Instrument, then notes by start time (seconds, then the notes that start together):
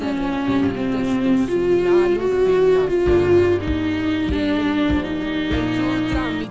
viola
0.00 C#4
0.75 C4
1.47 F4
2.19 F#4
2.87 F4
3.61 D#4
4.31 D4
5.03 D#4